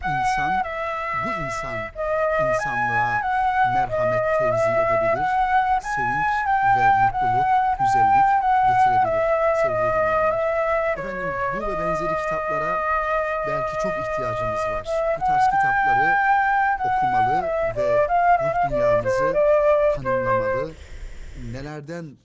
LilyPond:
\new Staff \with { instrumentName = "flute" } { \time 4/4 \tempo 4 = 93 fis''4 e''2 dis''4 | gis''4 fis''4 dis''4 e''4 | fis''4 gis''4 g''4 fis''4 | g''4 fis''4 e''4 dis''4 |
e''4 cis''4 dis''2~ | dis''2. e''8 fis''8 | g''2 fis''4 e''8 d''8 | f''8 e''16 f''16 d''8 c''8 d''4 c''4 | }